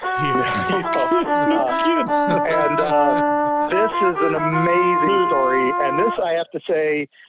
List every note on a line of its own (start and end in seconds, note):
0.02 0.84 F#4
0.84 1.25 E4
1.25 1.67 D4
1.67 2.07 E4
2.07 2.48 D4
2.49 2.88 E4
2.88 3.70 D4
3.70 3.91 E4
3.92 4.13 F4
4.15 4.36 G4
4.36 4.52 E4
4.52 6.18 F4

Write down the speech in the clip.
Yeah. You know, no uh, kidding. and uh, this is an amazing story. And this, I have to say,